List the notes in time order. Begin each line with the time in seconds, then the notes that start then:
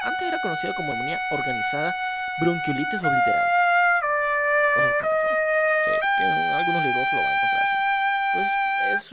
0.00 F#5
3.02 F5
4.01 D5
5.02 D#5
6.01 G5